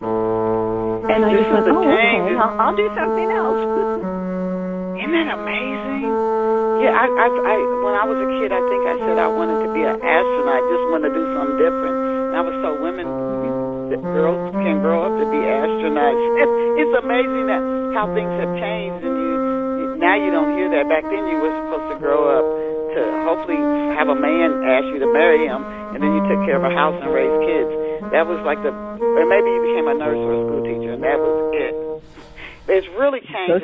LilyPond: \new Staff \with { instrumentName = "bassoon" } { \time 4/4 \tempo 4 = 60 a,4 a4 gis4 a4 | fis4 gis4 a4 b4 | c'8 b8 a4 b4 c'4~ | c'4 c4 f8 g8 a4 |
ais4 c'4 f4 c'4 | d'4 dis'4 dis4 dis'8 d'8 | c'4 ais8 gis8 g8 f8 dis4 | gis4 ais4 ais,4 dis4 | }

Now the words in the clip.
And I this just went, oh, okay, I'll, I'll do something else. Isn't that amazing? Yeah, I, I, I, when I was a kid, I think I said I wanted to be an astronaut. I just wanted to do something different. And I was told women, mm-hmm. girls can grow up to be astronauts. it's amazing that how things have changed, and you, you now you don't hear that. Back then, you were supposed to grow up to hopefully have a man ask you to marry him, and then you took care of a house and raised kids. That was like the or maybe you became a nurse or a school teacher, and that was it. It's really changed.